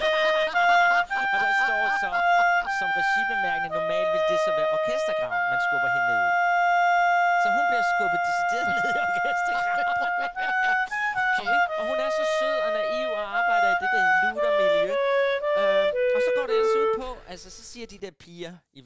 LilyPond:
\new Staff \with { instrumentName = "clarinet" } { \time 4/4 \tempo 4 = 113 dis''4 f''4 g''2 | f''4 g''2 dis''4~ | dis''2 f''2~ | f''1~ |
f''2.~ f''8 fis''8~ | fis''8 gis''8 fis''8 f''8 dis''2~ | dis''4 f''4 fis''4 d''4 | cis''4 d''4 b'4 a'4 | }